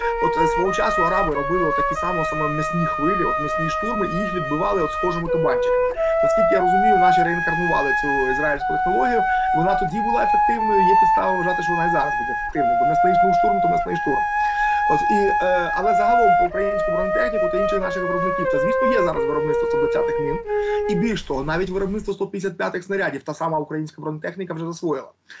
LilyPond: \new Staff \with { instrumentName = "flute" } { \time 4/4 \tempo 4 = 91 ais'4 dis''4 cis''4 dis''4~ | dis''1 | b'4 e''4 fis''4 gis''4~ | gis''4 fis''2 gis''4 |
a''4 gis''2 f''4~ | f''4 gis''2. | f''4 dis''2 cis''4 | c''4 ais'2 gis'4 | }